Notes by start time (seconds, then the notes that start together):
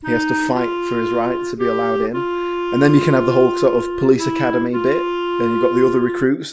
0.03 D#4
0.52 F4
1.57 G4
2.11 F4
4.16 E4
4.71 F4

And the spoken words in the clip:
He has to fight for his right to be allowed in, and then you can have the whole sort of police academy bit. Then you've got the other recruits.